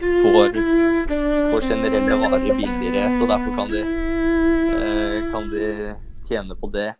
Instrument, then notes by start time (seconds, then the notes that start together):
viola
0.00 F4
0.55 E4
1.08 D4
1.60 C4
2.64 B3
3.69 E4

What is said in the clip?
får, får, generelle varer billigere, så derfor kan de, eh, kan de tjene på det.